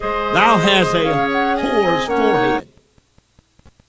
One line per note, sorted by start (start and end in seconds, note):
0.00 1.04 G#3
0.00 2.08 G#4
0.00 1.04 C5
0.00 1.00 D#5
1.02 1.82 C#4
1.02 1.56 C#5
1.02 1.29 F5
1.31 1.56 F#5
1.56 2.08 D#5
1.56 2.07 G#5
1.84 2.06 C4
2.06 2.58 A#3
2.06 2.33 C#4
2.06 2.60 C#5
2.06 2.60 F#5
2.33 2.59 D#4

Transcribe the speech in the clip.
thou hast a whore's forehead.